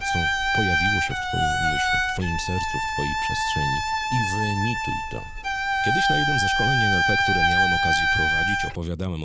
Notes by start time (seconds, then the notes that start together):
0.00 G5
1.10 F#5
2.21 A5
5.43 G5